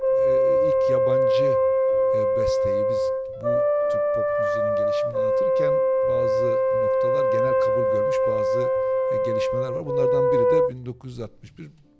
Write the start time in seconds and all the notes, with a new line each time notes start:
0.00 C5
3.42 D5
5.14 C5
9.85 B4